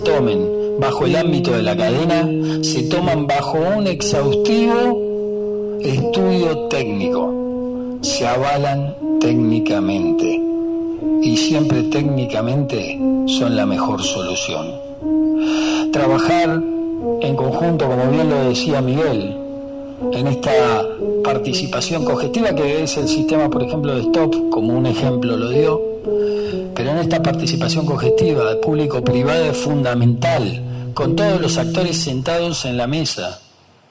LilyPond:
\new Staff \with { instrumentName = "tuba" } { \time 4/4 \tempo 4 = 60 gis4 f4 dis4 cis4 | gis2 ais4 b4 | cis'4 dis'4 e'4 dis'4 | cis'4 c'4 cis'4 dis'4 |
e'4 ais4 b4 cis'4 | b8 a8 gis8 fis8 b8 cis'8 dis'8 b8 | e'4 b8 a8 gis8 fis8 e4 | a4 b4 b,4 e4 | }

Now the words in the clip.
tomen bajo el ámbito de la cadena se toman bajo un exhaustivo estudio técnico, se avalan técnicamente y siempre técnicamente son la mejor solución trabajar en conjunto, como bien lo decía Miguel, en esta participación cogestiva que es el sistema, por ejemplo, de Stop, como un ejemplo lo dio, pero en esta participación cogestiva público-privada es fundamental, con todos los actores sentados en la mesa.